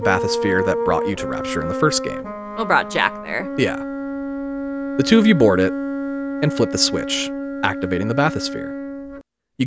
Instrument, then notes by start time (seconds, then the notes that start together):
bassoon
0.00 A#3
1.16 C4
2.23 G#3
3.37 C#4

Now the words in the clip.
bathysphere that brought you to Rapture in the first game. well, brought Jack there. Yeah. The two of you board it and flip the switch, activating the bathysphere. You